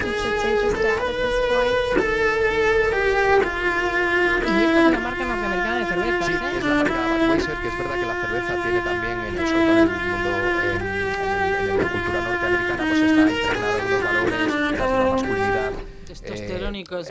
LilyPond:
\new Staff \with { instrumentName = "cello" } { \time 4/4 \tempo 4 = 122 gis'4. a'8 b'2 | a'2 g'4 f'4~ | f'4 e'4 f'2~ | f'4. d'8 e'4 f'4~ |
f'2. e'4 | f'2 g'2 | f'2 dis'4 ais'8 gis'8 | g'8 f'8 dis'8 d'8 c'4 g'4 | }